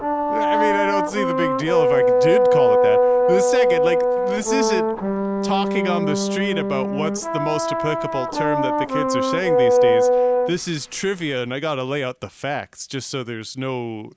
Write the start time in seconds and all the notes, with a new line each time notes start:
0.00 D4
1.12 C4
1.63 B3
4.41 A3
5.00 G3
7.21 E4
8.34 D4
8.87 C4
9.41 B3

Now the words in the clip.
I mean, I don't see the big deal if I did call it that. The second, like, this isn't talking on the street about what's the most applicable term that the kids are saying these days. This is trivia, and I got to lay out the facts just so there's no